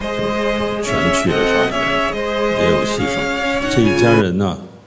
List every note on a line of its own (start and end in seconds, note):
0.00 0.85 G#3
0.00 1.27 G#4
0.00 0.83 C5
0.00 0.86 D#5
0.83 1.26 C#4
0.83 1.25 C#5
0.83 1.29 E5
1.26 1.69 C4
1.26 1.70 A4
1.26 1.71 D#5
1.26 1.70 F#5
1.69 2.12 C#4
1.69 3.41 G#4
1.69 2.14 C#5
1.69 2.12 E5
2.12 2.97 G#3
2.12 2.98 C5
2.12 2.97 D#5
2.97 3.82 C#4
2.97 4.05 C#5
2.97 3.61 F5
3.42 3.63 C#4
3.62 3.81 D#4
3.62 3.83 F#5
3.81 4.22 C#3
3.81 4.22 F4
3.81 4.22 G#5
4.05 4.22 B4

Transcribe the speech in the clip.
就是全去了朝鲜战场。也有牺牲，这一家人呢，